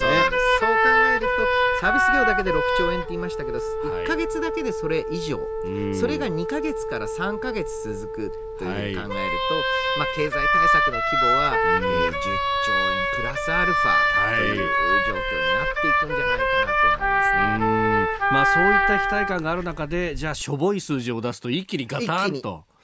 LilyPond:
\new Staff \with { instrumentName = "oboe" } { \time 4/4 \tempo 4 = 99 c''8 b'8 a'4 b'4 fis'4 | b'4 a'2.~ | a'1~ | a'2. c''4~ |
c''4 d''4 e''4 a'8 b'8 | cis''2 d''2 | cis''4 c''4 d''8 b'8 c''8 d''8 | g'4 a'4 g'2 | }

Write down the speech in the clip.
そうなんです。そう考えるとサービス業だけで6兆円って言いましたけど、はい、1か月だけでそれ以上。そ れが2か月から3か月続くというふうに考えると、はい、まあ経済対策の規模は、えー、10兆円プラスアルファ という状況になっていくんじゃないかなと思いますね。まあそういった期待感がある中で、じゃあしょぼい数字を出すと一気にガタンと。